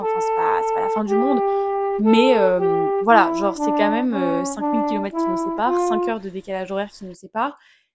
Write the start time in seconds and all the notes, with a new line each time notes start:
0.00 A4
1.04 G4
2.01 A4
2.55 G4
3.06 E4
3.55 D4
4.07 C#4
4.56 D4
5.09 E4
5.63 F4